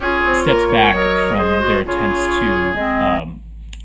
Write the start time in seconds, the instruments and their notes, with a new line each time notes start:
0.00 bassoon C#4, clarinet F4, oboe G#4, flute C#5
0.25 bassoon C4
0.44 bassoon A#3, oboe A#4
0.67 oboe C#5
0.92 bassoon F#3, clarinet A#4, flute D#5
1.36 bassoon G#3, clarinet G#4, oboe C5
1.59 clarinet F#4
1.85 bassoon C#3, clarinet F4, oboe G#4, flute C#5
2.74 bassoon G#3, clarinet C4, flute D#5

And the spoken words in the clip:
steps back from their attempts to um,